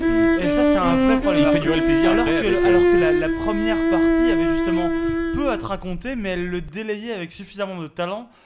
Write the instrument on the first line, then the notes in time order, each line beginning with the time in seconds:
viola
0.00 E4
0.42 D4
0.81 C4
1.22 D4
1.63 E4
2.45 F4
3.24 E4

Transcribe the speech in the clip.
Mm. Et ça, c'est un vrai Et problème. il Alors fait que- durer le plaisir alors après que, avec, euh, alors que la, la première partie avait justement peu à te raconter, mais elle le délayait avec suffisamment de talent